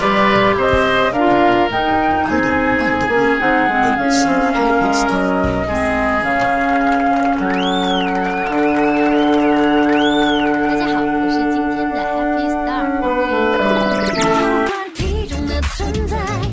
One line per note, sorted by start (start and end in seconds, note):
0.00 0.56 G3
0.00 1.13 G4
0.00 0.55 B4
0.00 0.55 D5
0.56 1.12 C4
0.56 1.12 C5
0.56 1.12 D#5
1.12 1.69 D4
1.12 2.25 A#4
1.12 1.69 F5
1.18 1.70 F4
1.70 3.11 D#4
1.70 2.27 D#4
1.70 2.26 G5
2.26 3.08 C4
2.26 4.53 G#4
2.26 3.40 G#5
3.08 3.36 A#3
3.08 3.39 C#4
3.39 3.68 C4
3.39 3.67 D#4
3.39 3.95 F#5
3.68 3.96 G#3
3.68 3.96 C4
3.95 5.66 C#4
3.95 4.25 C#4
3.95 5.09 F5
4.25 4.54 C4
4.54 4.79 A#3
4.54 5.67 A#4
4.79 5.08 G#3
5.09 5.66 F#3
5.09 6.23 D#5
5.67 6.23 G#3
5.67 6.21 C4
5.67 7.35 G#4
6.21 7.36 C#3
6.21 8.47 C#4
6.21 7.37 F5
7.35 8.48 F#3
7.35 13.00 A4
7.35 13.57 F#5
8.48 11.87 D3
8.48 14.14 D4
11.89 12.74 D4
12.76 13.02 C#4
13.00 13.30 B3
13.00 14.13 B4
13.30 13.58 A3
13.57 14.14 G3
13.57 14.69 E5
14.14 14.69 A3
14.14 14.69 C#4
14.14 14.42 A4
14.42 14.69 G4